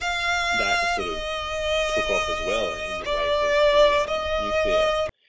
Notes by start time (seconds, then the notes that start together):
0.00 F5
0.98 D#5
3.05 D5
4.07 D#5